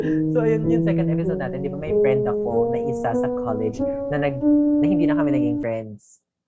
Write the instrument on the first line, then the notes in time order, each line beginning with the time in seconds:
tuba
0.00 D#3
0.63 E3
1.22 F#3
1.88 G#3
2.49 A#3
3.11 B3
3.78 C#4
4.40 D4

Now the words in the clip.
So, ayun yung second episode natin. Di ba may friend ako na isa sa college na nag na hindi na kami naging friends.